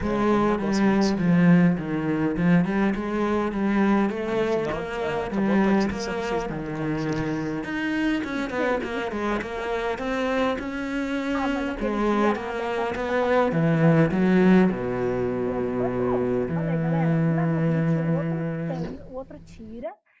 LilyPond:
\new Staff \with { instrumentName = "cello" } { \time 4/4 \tempo 4 = 102 gis4 g4 f4 dis4 | f8 g8 gis4 g4 a4 | ais4 g4 ais4 dis4~ | dis4 dis'4 cis'8 b8 ais8 gis8 |
ais4 c'4 cis'2 | gis4 ais4 b4 e4 | fis4 b,2. | e1 | }